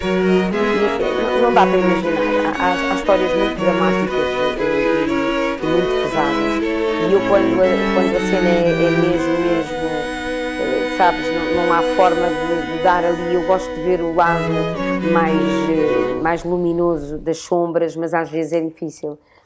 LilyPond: <<
  \new Staff \with { instrumentName = "violin" } { \time 4/4 \tempo 4 = 118 cis''8 dis''8 e''4 dis''4 cis''4 | b'4 fis''4 dis''4 cis''4 | dis''4 b'4 cis''4 dis''4 | e''4 cis''2 e''4 |
fis''4 g''4 fis''2~ | fis''1~ | fis''1 | e''8 dis''8 cis''8 b'8 cis''4 b'4 | }
  \new Staff \with { instrumentName = "violin" } { \time 4/4 ais'4 gis'4 fis'8 b'4 ais'8 | b'4 cis''4 b'4 ais'4 | b'4 gis'4 ais'4 b'4~ | b'4 a'4 e'4 a'4~ |
a'4 g'4 c''4 b'4~ | b'1~ | b'1~ | b'2 ais'4 fis'4 | }
  \new Staff \with { instrumentName = "viola" } { \time 4/4 fis'4 b8 cis'8 dis'16 e'16 fis'4 e'8 | dis'4 cis'4 dis'8 e'8 fis'4~ | fis'4 e'2 fis'4 | e'4. dis'8 cis'8 c'8 cis'4 |
dis'4 e'2 dis'4~ | dis'1~ | dis'1 | gis'4 cis'8 dis'8 e'4 dis'4 | }
  \new Staff \with { instrumentName = "cello" } { \time 4/4 fis4 gis8 ais8 b4 fis4 | gis4 ais4 b4 fis4 | b4 e'8 dis'8 cis'4 b8 a8 | gis4 a4 a,4 g4 |
fis4 e4 b8 a8 b4~ | b1~ | b1 | e4 fis2 b,4 | }
>>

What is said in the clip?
e, eh, não, não, dá para imaginar. Há, há histórias muito dramáticas e, e, muito pesadas. E eu, quando a, quando a cena é, é mesmo, mesmo sabes, não, não há forma de, de, dar ali. Eu gosto de ver o lado mais, mais luminoso das sombras, mas às vezes é difícil